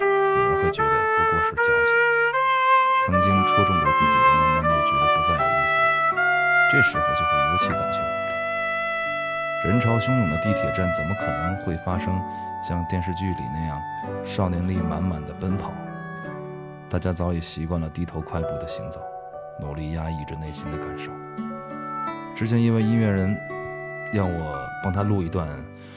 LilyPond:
\new Staff \with { instrumentName = "trumpet" } { \time 4/4 \tempo 4 = 78 g'4 a'4 ais'4 c''4 | d''4 c''4 d''4 e''4 | f''4 d''4 e''2~ | e''2. fis''4~ |
fis''1~ | fis''1~ | fis''1~ | fis''1 | }